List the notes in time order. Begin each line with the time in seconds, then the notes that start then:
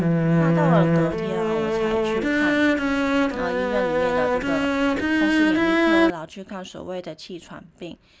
0.00 E3
1.11 A3
2.22 D4
2.77 C#4
3.30 B3
4.41 C#4
4.99 D#4
5.55 E4